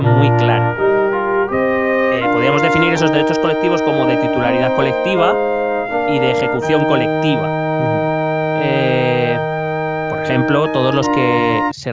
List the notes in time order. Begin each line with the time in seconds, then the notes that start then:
0.00 A#2 D4 F4 A#4
0.76 G3 D#4 G4
1.11 F4
1.47 C4 G4 C5 D#5
2.20 D4 F4 A#4 F5
2.94 D#4 G5
4.03 D4
4.41 C4 C5
4.77 A#3
5.13 G#3 F5
5.88 A#3 D4 A#4
6.60 D#3 D#4 G5
10.27 D#4
10.63 G#5
11.00 D4 F4 A#5